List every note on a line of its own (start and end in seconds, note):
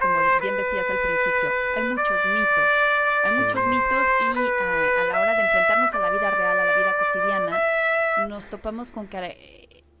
0.00 0.39 C5
0.40 1.96 B4
1.96 3.54 D5
3.55 4.34 C5
4.35 5.12 B4
5.12 5.91 E5
5.92 7.50 D5
7.50 8.29 E5